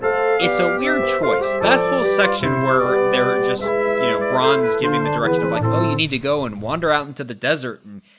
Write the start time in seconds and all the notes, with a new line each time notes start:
0.00 A3 A4 C5 F5
0.40 B3 G4 D5
0.80 C4 C5 E5
1.00 B3
1.22 A3 F4 F5
1.39 G3 G4 E5
1.59 F3 A4 D5
1.99 G3 G4 B4
2.21 F4
2.41 C3 E4 G4 C5
2.79 G3 B3 D5
3.60 G#3 B4 E5
3.66 E4
4.20 D5
4.40 A3 A4 C5
4.61 B4
4.80 D3 F4 C5
5.03 D4
5.19 E3 B3 G#4 B4
5.41 C4
5.53 A2 D4
5.61 C4 E4 A4